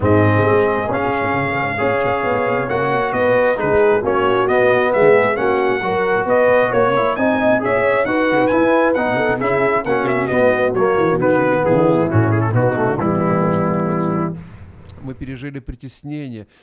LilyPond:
<<
  \new Staff \with { instrumentName = "trumpet" } { \time 4/4 \tempo 4 = 134 dis''2 f''2~ | f''2 fis''4 dis''4 | b'4 cis''4 dis''4 e''4 | fis''2 dis''4 cis''4 |
gis''4 e''4 fis''4 gis''4 | fis''4 e''4 fis''8 e''8 dis''4 | cis''4 b'4 gis'4 fis'8 gis'16 a'16 | fis'4 e'2. | }
  \new Staff \with { instrumentName = "horn" } { \time 4/4 gis'1 | cis''2. b'4 | gis'4 fis'2 gis'4 | fis'4 ais'4 b'4 cis''4 |
dis''4 cis''4 b'2~ | b'8 a'8 gis'4 fis'2~ | fis'2 e'2 | dis'4 b2. | }
  \new Staff \with { instrumentName = "trombone" } { \time 4/4 c'2 cis'2 | gis'2 fis'2 | dis'4 cis'4 b2 | cis'4 fis'2~ fis'8 e'8 |
dis'4 gis'4 fis'4 e'4 | dis'4 e'4 cis'4 b4 | ais4 b2 cis'4 | b8 a8 g2. | }
  \new Staff \with { instrumentName = "tuba" } { \time 4/4 gis,4 gis4 cis'4 cis4 | cis'4 b4 ais4 b4 | gis4 ais4 b4 gis4 | ais4 fis4 b4 ais4 |
c'4 cis'4 dis'4 e'4 | b4 cis'4 ais4 b4 | fis8 e8 dis4 e4 a,4 | b,4 e2. | }
>>